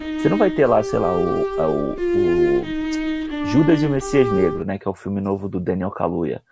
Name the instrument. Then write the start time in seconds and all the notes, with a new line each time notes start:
viola
0.00 D#4
0.65 G4
1.97 F4
2.63 D#4
3.30 D4
4.00 G4